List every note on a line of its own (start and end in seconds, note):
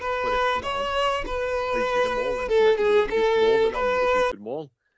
0.00 0.62 B4
0.62 1.24 C#5
1.26 2.48 B4
2.48 2.77 A4
2.77 3.08 G#4
3.10 3.71 A4
3.73 4.32 B4